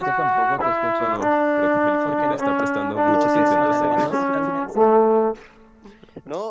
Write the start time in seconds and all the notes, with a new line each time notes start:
0.00 F#4
0.60 E4
1.20 D4
2.38 C#4
2.95 D4
4.09 C#4
4.75 A3